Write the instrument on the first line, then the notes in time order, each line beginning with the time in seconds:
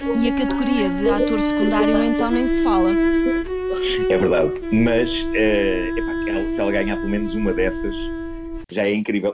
viola
0.00 C#4
1.15 D4
2.29 E4
3.45 F#4
4.60 E4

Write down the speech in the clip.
E a categoria de ator secundário então nem se fala. É verdade, mas epá, se ela ganhar pelo menos uma dessas, já é incrível.